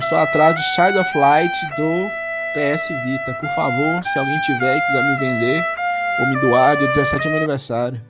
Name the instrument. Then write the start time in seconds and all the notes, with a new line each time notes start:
trumpet
0.00 E5
0.56 F#5
1.12 G5
1.70 E5
3.42 F5
4.04 G5
4.60 F5
5.18 E5
5.76 F5
6.34 D5
7.18 D#5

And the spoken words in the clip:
Estou atrás de Shard of Light do PS Vita. Por favor, se alguém tiver e quiser me vender ou me doar, dia 17 é meu aniversário.